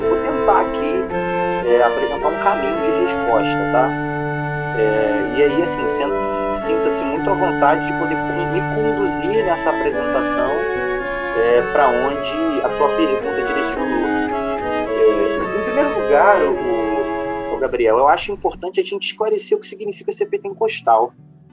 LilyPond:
<<
  \new Staff \with { instrumentName = "clarinet" } { \time 4/4 \tempo 4 = 109 a'2 c''4 d''4 | e''4. f''4. fis''4~ | fis''2. e''4~ | e''4 fis''2.~ |
fis''4 a''4 gis''2~ | gis''4 fis''4 e''4 dis''4 | fis''4 gis''8 fis''8 e''8 dis''8 cis''4 | dis''2 cis''2 | }
  \new Staff \with { instrumentName = "flute" } { \time 4/4 e'2 a'4 ais'4~ | ais'4 a'2.~ | a'2 b'2 | a'1~ |
a'2 d''4 cis''4~ | cis''2. c''4 | cis''4 gis'2 cis''4~ | cis''4 c''4 gis'2 | }
  \new Staff \with { instrumentName = "cello" } { \time 4/4 c'2 f'2 | g'4 cis'4 d'2~ | d'1 | cis'4 d'2.~ |
d'4 e'4 d'4 fis'4 | f'4 a'4 gis'2 | fis'8 e'8 dis'4 cis'8 dis'8 e'4 | a'4 gis'8 fis'8 e'2 | }
  \new Staff \with { instrumentName = "tuba" } { \time 4/4 a2 f4 ais4 | g4 a4 d2~ | d4 d'8 cis'8 b8 a8 g4 | a4 d2. |
d'4 cis'4 b4 a8 b8 | cis'4 fis4 cis'4 gis4 | ais4 c'4 cis'8 b8 a8 gis8 | fis4 gis4 cis'2 | }
>>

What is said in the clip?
Eu vou tentar aqui é, apresentar um caminho de resposta, tá? É, e aí, assim, sinta-se muito à vontade de poder me conduzir nessa apresentação é, para onde a tua pergunta direcionou. É, em primeiro lugar, o, o, Gabriel, eu acho importante a gente esclarecer o que significa ser pentecostal,